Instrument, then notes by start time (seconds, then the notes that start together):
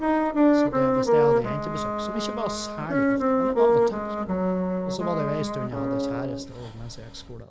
bassoon
0.00 D#4
0.34 D4
0.71 C4
1.06 A#3
1.43 G#3
2.89 C#4
3.19 C4
3.54 A#3
3.90 G#3
4.27 F#3
4.98 G#3
5.70 C#3